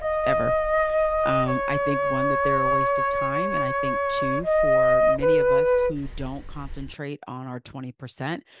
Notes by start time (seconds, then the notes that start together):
0.00 D#5
1.46 C#5
4.43 D#5
5.20 B4